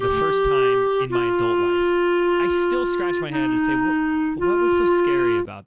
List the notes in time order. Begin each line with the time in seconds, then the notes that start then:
0.00 G4
1.09 F4
3.29 D#4
4.37 F4